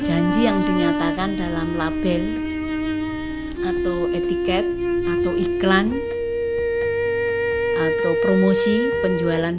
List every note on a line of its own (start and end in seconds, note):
0.00 1.18 D4
1.19 3.55 D#4
3.55 5.90 F4
5.90 9.43 A#4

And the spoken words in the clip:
janji yang dinyatakan dalam label atau etiket atau iklan atau promosi penjualan